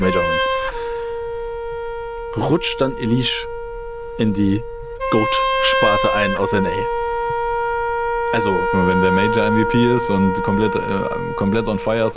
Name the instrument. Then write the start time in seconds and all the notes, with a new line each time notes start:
oboe
0.00 C5
0.72 A#4
4.99 C5
6.40 A#4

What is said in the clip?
Major holen. Rutscht dann Elish in die Goat-Sparte ein aus NA. Also. Wenn der Major MVP ist und komplett, äh, komplett on fire ist,